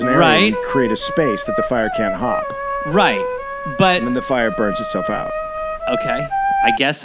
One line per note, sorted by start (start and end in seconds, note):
0.00 0.23 D#5
0.23 0.48 C#5
0.50 0.99 B4
0.99 1.45 C#5
1.45 1.69 D#5
1.73 1.82 E5
1.82 1.92 F#5
1.92 2.17 E5
2.19 2.42 D#5
2.42 2.90 C#5
2.91 3.37 B4
3.37 4.34 C#5
4.38 5.79 D#5
5.79 6.27 E5
6.29 6.77 G5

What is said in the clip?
an area, and you create a space that the fire can't hop, Right. But and then the fire burns itself out. okay. I guess